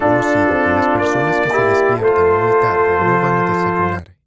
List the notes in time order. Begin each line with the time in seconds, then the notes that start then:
0.00 D4 F4 A4
0.49 C4
0.98 A#3 D5
1.51 E4 G4
1.96 A3 F4 A4
2.03 C5
2.99 F3